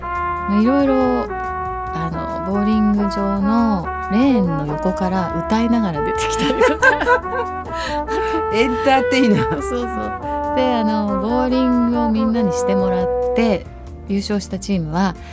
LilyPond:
\new Staff \with { instrumentName = "trombone" } { \time 4/4 \tempo 4 = 141 f'4. fis'8 gis'4 fis'4~ | fis'4 e'4 fis'4 e'4 | cis'4 fis'4 b8 cis'8 dis'4 | e'2 a'2 |
d'8 e'8 fis'4 e'8 d'8 a'4~ | a'4 b'4 a'8 g'8 fis'4 | d'2 c'8 d'8 e'4 | d'8 c'8 b2. | }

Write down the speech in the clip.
まあ、いろいろあのボーリング場のレーンの横から歌いながら出てきたりとか。エンターテイナー。そうそう。であのボーリングをみんなにしてもらって優勝したチームは